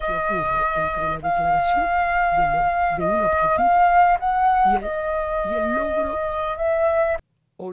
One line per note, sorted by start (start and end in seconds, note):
0.00 1.18 D#5
1.22 2.99 F5
2.99 3.57 D#5
3.57 4.17 F5
4.19 4.79 F#5
4.80 6.57 D#5
6.57 7.17 E5